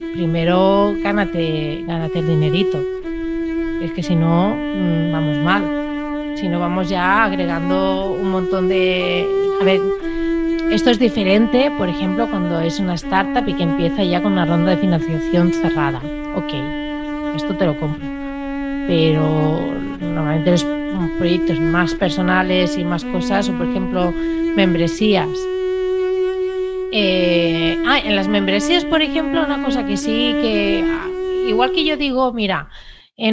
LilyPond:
\new Staff \with { instrumentName = "viola" } { \time 4/4 \tempo 4 = 60 e'2 fis'4 e'4 | d'2. cis'4 | fis'4 g'4 e'4 d'4~ | d'4 cis'4 d'4 e'4 |
d'2 cis'2 | d'4 e'4 d'4 b4 | e'4 fis'2 e'4 | d'4 cis'4 d'8 e'8 fis'4 | }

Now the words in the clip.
primero gánate, gánate el dinerito. Es que si no, mm, vamos mal. Si no, vamos ya agregando un montón de. A ver, esto es diferente, por ejemplo, cuando es una startup y que empieza ya con una ronda de financiación cerrada. Ok, esto te lo compro. Pero normalmente los proyectos más personales y más cosas, o por ejemplo, membresías. Eh, ah, en las membresías, por ejemplo, una cosa que sí que, ah, igual que yo digo, mira, eh,